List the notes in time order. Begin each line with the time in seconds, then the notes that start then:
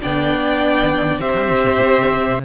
0.00 B3 D4 D5 G5
1.19 C4 G4 C5 E5